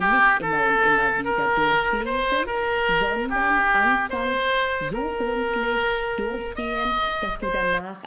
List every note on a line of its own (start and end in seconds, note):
0.00 0.40 G4
0.42 1.24 A4
1.24 2.05 A#4
2.05 2.46 C5
2.46 3.28 A#4
3.29 4.09 G4
4.09 4.91 C5
4.93 6.55 A#4
6.55 7.37 D#5
7.41 7.81 C5